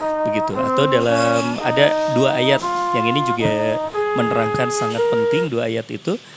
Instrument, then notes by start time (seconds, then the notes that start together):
trombone
0.00 D#4
0.54 C4
1.06 C#4
1.59 D#4
2.61 F4
3.40 D#4
3.93 G#4
4.95 A#4